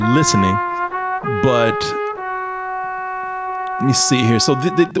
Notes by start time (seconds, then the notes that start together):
0.00 F4
0.91 F#4
1.23 G#4
2.16 F#4